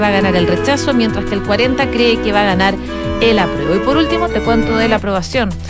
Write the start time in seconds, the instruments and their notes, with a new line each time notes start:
0.00 cello G#3, viola B3, violin E4 G#4
0.37 cello A3
0.73 cello B3, violin F#4
1.44 violin D#4
2.86 cello G#3, violin E4 D5
3.58 cello A3, viola A3, violin C#5
4.27 cello D3, violin D4 F#5
4.66 viola B3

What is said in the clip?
va a ganar el rechazo, mientras que el 40 cree que va a ganar el apruebo. Y por último, te cuento de la aprobación